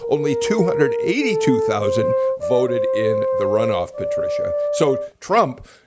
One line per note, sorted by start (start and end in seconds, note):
0.00 1.18 A#4
1.18 1.77 A4
1.77 2.38 C5
2.40 2.67 D5
2.67 3.88 C5
3.93 5.12 D5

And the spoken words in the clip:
Only two hundred eighty-two thousand voted in the runoff. Patricia. So Trump,